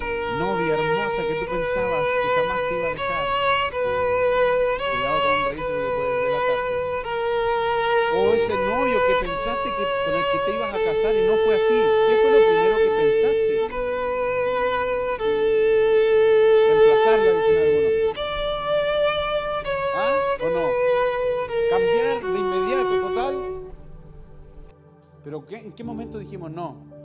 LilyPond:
\new Staff \with { instrumentName = "violin" } { \time 4/4 \tempo 4 = 81 ais'2 b'2 | cis''4 b'4. cis''4 b'8~ | b'4. ais'2 b'8~ | b'8 cis''2 a'4.~ |
a'2~ a'8 b'4.~ | b'8 a'2.~ a'8~ | a'8 d''2 cis''4 b'8~ | b'4 ais'4 fis'2 | }